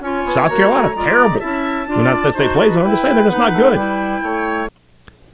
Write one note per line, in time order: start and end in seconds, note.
0.00 0.23 C#4
0.00 0.46 F4
0.00 0.96 C#5
0.00 0.48 G#5
0.24 0.48 B3
0.46 0.72 A#3
0.46 0.93 F#4
0.46 1.39 A#5
0.72 0.94 A3
0.94 1.41 G#3
0.94 1.31 F4
0.94 1.39 D5
1.32 1.40 G4
1.39 1.86 C#4
1.39 1.87 E4
1.39 1.86 E5
1.39 2.79 A5
1.86 2.33 D4
1.86 2.33 F4
1.86 2.34 D5
2.34 2.81 D#4
2.34 2.81 F#4
2.34 2.57 C5
2.58 4.22 B4
2.82 3.27 E4
2.82 3.28 E4
2.82 3.27 G5
3.27 3.51 B3
3.27 3.75 D#4
3.27 3.73 F#5
3.53 3.74 A3
3.73 4.21 G3
3.73 4.69 E4
3.73 4.67 G5
4.22 4.69 A3
4.22 4.69 C#5